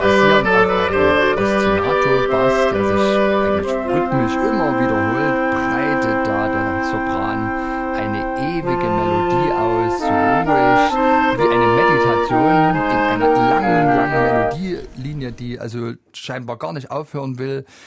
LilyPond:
<<
  \new Staff \with { instrumentName = "flute" } { \time 4/4 \tempo 4 = 132 d''1~ | d''4 e''4 d''2 | e''8 f''8 g''2.~ | g''1~ |
g''2. a''4~ | a''2 f''4 g''4 | a''4 ais''2 g''4 | gis''4 g''4 f''4 dis''4 | }
  \new Staff \with { instrumentName = "oboe" } { \time 4/4 b'4 a'8 b'8 c''4 b'4 | d''4 c''4 b'2 | c''1~ | c''1~ |
c''1~ | c''2 a'4 ais'4 | c''4 d''2 ais'4 | c''4 ais'4 gis'8 g'4. | }
  \new Staff \with { instrumentName = "clarinet" } { \time 4/4 g'4 a'4 g'8 fis'8 g'4~ | g'1~ | g'8 f'8 e'2.~ | e'1~ |
e'2. f'4~ | f'2 c'4 d'4 | dis'4 f'2 dis'4~ | dis'2 d'4 ais4 | }
  \new Staff \with { instrumentName = "bassoon" } { \time 4/4 g4 fis4 d4 g4 | b4 c'4 g2 | c'1~ | c'1~ |
c'2. f4~ | f4 f'4 dis'4 d'4 | c'4 ais2 dis'4 | gis4 ais4 ais,4 dis4 | }
>>